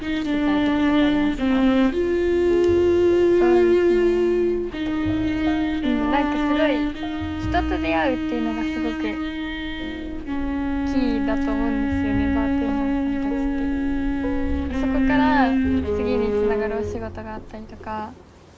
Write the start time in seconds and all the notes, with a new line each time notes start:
0.00 D#4
0.24 D4
1.38 C4
1.92 F4
4.73 D#4
5.82 D4
6.94 D#4
10.25 C#4
14.71 C4
15.82 G#3